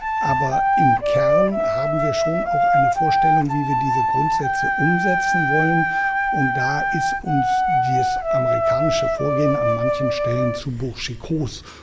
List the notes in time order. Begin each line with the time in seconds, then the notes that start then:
0.00 A5
0.50 G5
1.01 D5
1.50 E5
2.45 F5
2.94 G5
3.48 A5
4.42 G5
7.23 F#5
8.20 E5
9.17 D5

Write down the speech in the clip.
Aber im Kern haben wir schon auch eine Vorstellung, wie wir diese Grundsätze umsetzen wollen. Und da ist uns das amerikanische Vorgehen an manchen Stellen zu burschikos.